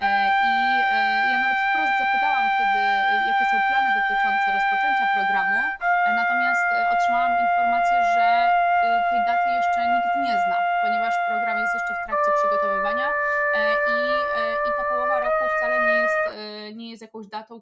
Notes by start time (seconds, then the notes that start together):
0.00 G5
5.80 F5
12.11 D5
15.23 D#5